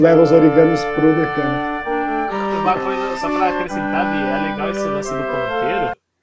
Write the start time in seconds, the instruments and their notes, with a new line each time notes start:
0.00 bassoon D3, clarinet A4, oboe D5, flute F5
0.91 flute F#5
1.35 bassoon D4
1.84 bassoon A#3, clarinet D4, flute G5
2.05 bassoon A3
2.27 bassoon G3, clarinet G4, flute A#5
2.73 bassoon C4, oboe D#5, flute A5
3.20 bassoon D4, clarinet F#4, oboe D5
3.44 oboe C5
3.67 bassoon G3, clarinet D4, oboe B4, flute G5
4.57 clarinet G4, flute D5
5.03 bassoon C4, oboe C5, flute E5
5.26 bassoon B3
5.47 bassoon A3, clarinet A4, flute F5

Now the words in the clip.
levam os origamis pro mecânico. Uma coisa, só pra acrescentar, Vi, é legal esse lance do ponteiro,